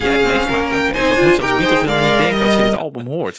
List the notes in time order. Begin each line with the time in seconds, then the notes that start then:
0.00 C#4 G#4 F5
0.23 C4
0.47 A#3 A#4
0.70 G5
0.93 C4 D#4 C5 G#5
1.14 D4 F4
1.40 D#4 G4 A#4 G5
1.60 G#4 C5
1.86 G#3 A#4 D5 F5
2.28 G3 D#5